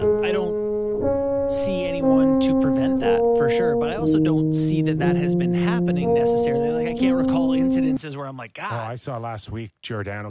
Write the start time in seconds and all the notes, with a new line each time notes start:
0.00 G#3
1.01 C#4
2.00 C4
3.02 A#3
3.98 D#3
5.01 F3
6.01 A#3
6.99 C4